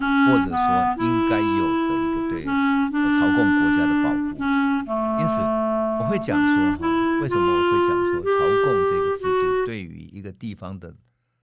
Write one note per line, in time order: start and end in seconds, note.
0.00 0.47 C#4
0.49 0.96 B3
0.96 2.41 E4
2.43 2.91 C#4
2.91 4.36 D4
4.36 4.85 C#4
4.86 6.28 A3
6.28 6.76 D4
6.79 7.27 E4
7.27 8.22 F4
8.22 9.19 G4
9.19 9.68 F#4